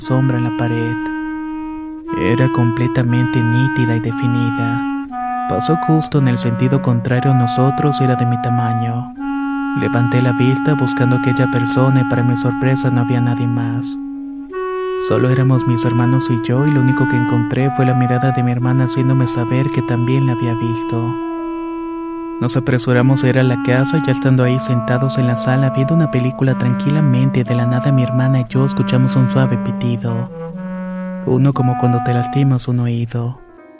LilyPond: \new Staff \with { instrumentName = "clarinet" } { \time 4/4 \tempo 4 = 59 dis'2 e'4 dis'4 | cis'4 b4 fis4 b4~ | b4 cis'2.~ | cis'2~ cis'16 fis'4 e'8.~ |
e'16 d'4 b4 e'4.~ e'16~ | e'2~ e'8 d'8 cis'4 | a2 g4 a4 | g4. fis16 e16 fis4 b4 | }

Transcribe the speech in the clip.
sombra en la pared. Era completamente nítida y definida. Pasó justo en el sentido contrario a nosotros y era de mi tamaño. Levanté la vista buscando aquella persona y para mi sorpresa no había nadie más. Solo éramos mis hermanos y yo y lo único que encontré fue la mirada de mi hermana haciéndome saber que también la había visto. Nos apresuramos a ir a la casa y ya estando ahí sentados en la sala viendo una película tranquilamente de la nada mi hermana y yo escuchamos un suave pitido. Uno como cuando te lastimas un oído.